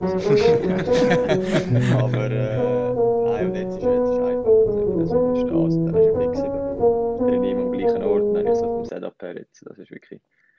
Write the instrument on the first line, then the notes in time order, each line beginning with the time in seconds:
tuba
0.01 F#3
0.23 G#3
0.40 A#3
0.62 F#3
0.86 B3
1.28 F#3
1.69 B2
2.57 B3
2.96 A#3
3.38 F#3
3.82 B3
4.44 A3
4.66 G#3
4.86 F#3
4.95 E3
5.10 B3
5.50 E3
5.92 A3
6.13 B3
6.34 C#4
6.79 A#3
7.18 B3
7.81 A#3
8.02 G#3
8.44 A#3